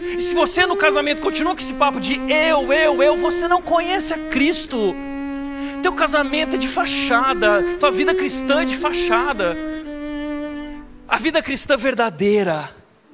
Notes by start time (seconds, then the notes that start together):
0.00 F4
0.54 G4
1.04 D#4
1.57 C4
2.58 F4
3.63 D#4
4.69 C#4
6.21 C4
6.75 C#4
7.27 F4
7.78 F#4
8.29 C4
8.78 F4
9.33 D#4
9.84 D4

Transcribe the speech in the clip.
E se você no casamento continua com esse papo de eu, eu, eu, você não conhece a Cristo. Teu casamento é de fachada, tua vida cristã é de fachada. A vida cristã verdadeira